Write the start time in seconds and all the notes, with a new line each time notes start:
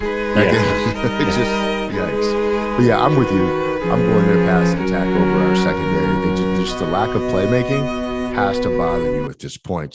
0.00 G#3 D#4 G#4 B4
0.93 G3 A#4 D#5
1.91 G#3 G#4 B4
2.85 D#3 F#4
3.80 F3 C#4 G#4
4.76 F#3 F#4 A#4
5.71 F#2
6.66 B2 B3 D#5
8.35 B4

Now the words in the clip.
That Yeah. game, it Yeah. just yikes. But yeah, I'm with you. I'm going their pass and attack over our secondary. They just just the lack of playmaking has to bother you at this point.